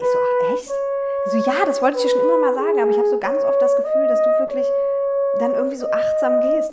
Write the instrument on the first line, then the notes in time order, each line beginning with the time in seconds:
horn
0.00 B4
0.66 C#5
1.94 B4
2.56 G#4
3.22 C#5
3.84 D#5
4.47 C#5
5.79 D#5